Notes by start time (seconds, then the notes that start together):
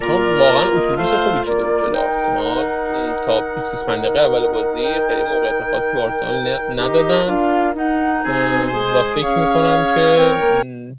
0.00 A#2 F4 A#4 D5
0.48 A#3
0.73 D#5
0.95 A3 C5 F5
1.45 A#3 A#4 D5
1.91 D#4 G5
2.42 F#5
3.87 D#3
4.83 G5
6.75 D#4 G4 D#5
7.25 D4 F4 F5
7.74 D#4 F#5
8.23 C4 G#4 G#5
8.67 G#4 C5
8.73 G#3
9.20 C#4 C#5 F5
10.14 C4 A#4 G5
10.40 A#3